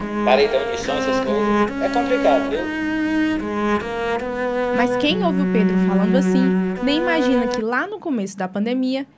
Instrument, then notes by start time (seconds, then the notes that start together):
cello
0.00 G#3
0.41 A#3
0.86 C4
1.26 G#3
1.68 C#4
2.55 D#4
3.40 G#3
3.80 A#3
4.20 B3
5.08 F#3
6.76 B3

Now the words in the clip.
paredão de som, essas coisas. É complicado, viu? Mas quem ouve o Pedro falando assim, nem imagina que lá no começo da pandemia,